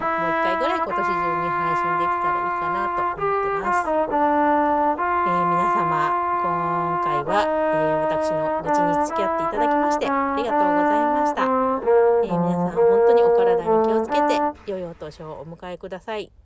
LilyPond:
\new Staff \with { instrumentName = "trombone" } { \time 4/4 \tempo 4 = 132 e'2 f'2~ | f'2. g'4 | f'8 dis'8 d'2 f'4~ | f'1 |
dis'2. d'4 | e'4 d'4 cis'4 d'4~ | d'4 c'4 ais4 f4 | ais2 a4 d'4 | }